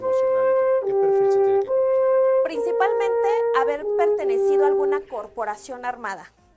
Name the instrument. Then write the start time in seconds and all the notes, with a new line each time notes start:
horn
0.00 C5
0.82 G4
1.67 C5
2.53 A#4
3.81 G#4
4.20 G4